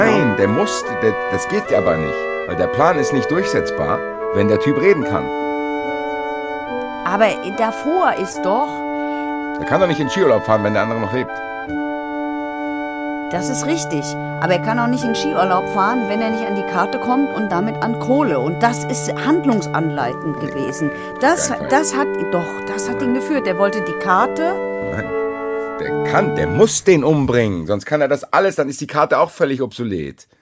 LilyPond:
<<
  \new Staff \with { instrumentName = "trumpet" } { \time 4/4 \tempo 4 = 72 b'8 cis''8 d''4 e''4 d''4~ | d''4 cis''4 fis''2 | g''2 fis''4. g''8 | a''4. g''8 fis''2~ |
fis''2 g''2~ | g''4 fis''2. | d''2 b'2 | d''4 e''2 fis''4 | }
  \new Staff \with { instrumentName = "horn" } { \time 4/4 fis'4 b'4 cis''4 b'4~ | b'4 a'2. | b'4 a'2.~ | a'1~ |
a'2 ais'2~ | ais'4 a'2.~ | a'2 g'2 | a'4 b'4 a'2 | }
  \new Staff \with { instrumentName = "trombone" } { \time 4/4 d'8 e'8 fis'4 g'4 fis'4 | e'2 d'2~ | d'4 e'4 d'2 | e'2 d'2~ |
d'1~ | d'1~ | d'1~ | d'2 cis'4 a4 | }
  \new Staff \with { instrumentName = "tuba" } { \time 4/4 b2 ais4 b8 a8 | gis4 a4 d'4 cis'4 | b4 cis'4 d'2 | cis'2 d'2 |
d2 g2~ | g4 d2. | fis2 g2 | fis4 g4 a4 d4 | }
>>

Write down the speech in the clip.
Nein, der muss, der, das geht aber nicht. Weil der Plan ist nicht durchsetzbar, wenn der Typ reden kann. Aber davor ist doch, Der kann doch nicht in Skiurlaub fahren, wenn der andere noch lebt. Das ist richtig. Aber er kann auch nicht in Skiurlaub fahren, wenn er nicht an die Karte kommt und damit an Kohle. Und das ist handlungsanleitend gewesen. Das, das hat, doch, das hat ihn geführt. Er wollte die Karte. Nein. Der kann, der muss den umbringen. Sonst kann er das alles, dann ist die Karte auch völlig obsolet.